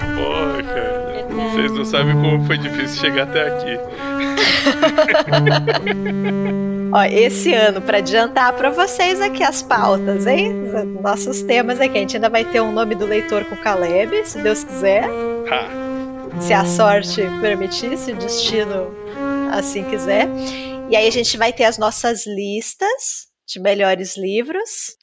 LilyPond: \new Staff \with { instrumentName = "double bass" } { \time 4/4 \tempo 4 = 91 d'8 cis'8 b4 a4 d4 | d'8 cis'8 b4 cis'4 d'4 | d8. g2. c'16~ | c'8. b4 c'4 g4~ g16~ |
g4.~ g16 c'4 f'4 e'16~ | e'8. f'8 e'8 d'8 c'8 ais4 c'16~ | c'8. f4~ f16 f'4 c'8 ais8 | gis4 cis'4 c'2 | }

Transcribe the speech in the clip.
Pô, cara, Verdade. vocês não sabem como foi difícil chegar até aqui. Ó, esse ano, para adiantar para vocês aqui as pautas, hein? Nossos temas aqui. A gente ainda vai ter um nome do leitor com Caleb, se Deus quiser. Ha! Se a sorte permitir, se o destino assim quiser. E aí a gente vai ter as nossas listas de melhores livros.